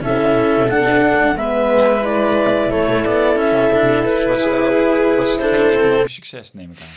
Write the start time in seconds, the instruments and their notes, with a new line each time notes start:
0.00 cello C#4, horn E4, viola A4, clarinet E5
0.70 horn D4, cello D4, clarinet F#5
1.35 cello G#3, horn B3, viola B4, clarinet E5
2.01 horn E4, clarinet D5
2.70 cello A3, viola A4, clarinet C#5
3.04 cello B3, clarinet D5
3.35 cello C#4, clarinet E5
3.73 cello D4
4.03 cello E4, clarinet B4
4.40 viola G#4
5.37 cello D4, viola A4, clarinet C5
5.73 cello C4